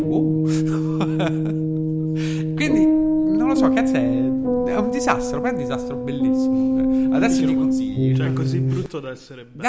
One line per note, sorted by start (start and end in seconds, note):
0.00 2.65 D#3
2.69 3.55 D#4
3.55 4.43 C4
4.44 6.19 B3
6.19 7.95 C4
7.95 8.83 C3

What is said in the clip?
wow. Quindi non lo so, cazzo è, è un disastro, poi è un disastro bellissimo. Adesso dico consigli. Cioè, così brutto da essere bello.